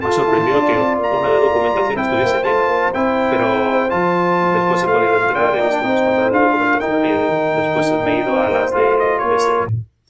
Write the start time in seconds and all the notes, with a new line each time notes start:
0.00 F4 A4 A5
0.26 E4
0.50 D4 D5
0.75 C4
0.98 A#3 A#5
1.25 A3
1.50 A#3
1.73 G3
1.94 C4 E4 C5 G5
2.22 A#3
2.43 A3 F4 A5
2.67 A#3
2.93 C4 E4 G5
3.89 F3 F4 A5
4.85 A3 F5
5.35 A#3 D5 G5
5.60 D#4
5.71 D4
5.83 C4 D#4 C5
6.30 D4 F4 F5
6.57 A#4
6.79 D#4 G5
7.28 D#3
7.75 D#4
8.03 D4
8.24 C4 C5
8.48 A#3
8.71 A3 F4 F5
8.98 D#5
9.18 A#3 A#4 C#5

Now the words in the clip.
Me ha sorprendido que una de documentación estuviese llena, pero después he podido entrar, he visto unas cuantas de documentación y de- después me he ido a las de BSD,